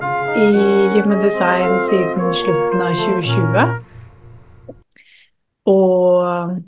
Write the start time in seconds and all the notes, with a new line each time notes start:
0.00 C#3 F4 G#4 F5
0.26 D#4
0.52 F#3 C#4 A#4 F#5
1.06 G#3 G#4 D#5
1.32 C4
1.48 F#4
1.61 A3 F4 F5
1.88 D#5
2.17 A#3 C#5
2.43 A#3
2.70 F3 C5
2.95 A3
3.22 A#2 C#4 A#4